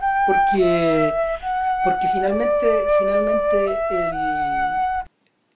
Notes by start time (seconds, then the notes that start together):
0.00 G5
0.58 E5
1.39 F#5
2.29 D5
3.67 E5
4.12 F#5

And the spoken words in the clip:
Porque, porque finalmente, finalmente el,